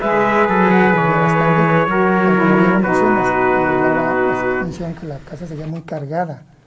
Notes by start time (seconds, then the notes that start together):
0.00 G#3 G#4 B4 E5
0.48 F#3 A4
0.70 F#5
0.93 E3 C#5
1.87 F#3 F#4 A#4
2.33 E4
2.81 B2 D#4 F#4 B4